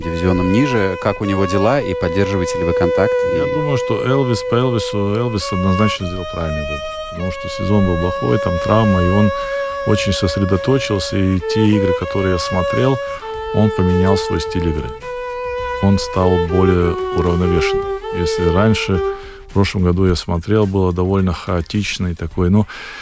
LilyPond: \new Staff \with { instrumentName = "violin" } { \time 4/4 \tempo 4 = 100 b'2 cis''4 b'4~ | b'1~ | b'4 cis''4 dis''2 | cis''1~ |
cis''2. a'8 b'8 | cis''2 a'2~ | a'4 b'2 a'8 g'8 | fis'4 g'4 a'4. g'8 | }